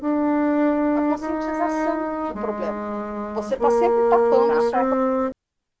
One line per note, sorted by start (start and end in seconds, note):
0.00 1.18 D4
1.20 2.34 D#4
2.34 3.52 G#3
3.59 4.72 A#3
4.72 5.30 C4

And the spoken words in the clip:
a conscientização do problema. Você está sempre tapando o sol.